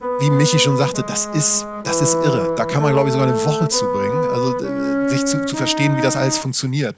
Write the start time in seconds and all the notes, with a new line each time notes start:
0.00 B3
0.92 G#3
1.84 E3
2.77 A3
3.70 B3
4.62 C#4
5.52 D#4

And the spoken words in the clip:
Wie Michi schon sagte, das ist, das ist irre. Da kann man, glaube ich, sogar eine Woche zubringen, also äh, sich zu, zu verstehen, wie das alles funktioniert.